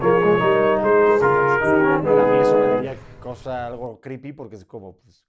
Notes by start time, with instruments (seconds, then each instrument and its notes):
0.00 tuba F3, trombone A#3, horn G#4, trumpet C#5
0.23 trombone G#3
0.39 tuba G3, trombone D#4, horn A#4
0.82 tuba G#3, horn G#4, trumpet C5
1.21 tuba C#3, trombone F4, trumpet A#4
1.60 tuba D#3, trombone D#4, horn G4
1.83 trombone C#4
2.02 tuba G#3, trombone B3, horn D#4, trumpet G#4